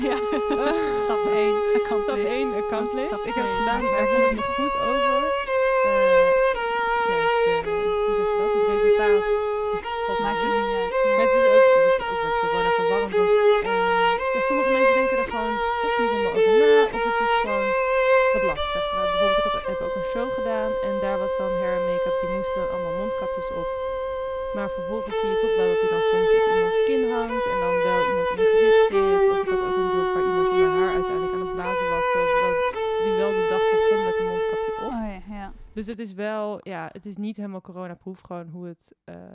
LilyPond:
\new Staff \with { instrumentName = "violin" } { \time 4/4 \tempo 4 = 55 gis'2. ais'8 c''8 | cis''4 c''4 ais'4 gis'4~ | gis'4 ais'4 c''4 ais'4 | gis'8 ais'8 c''4 ais'4 a'8 ais'8 |
c''4 d''4 c''2~ | c''2. a'4~ | a'4 b'4 a'8 g'8 fis'4~ | fis'4 b'4 a'2 | }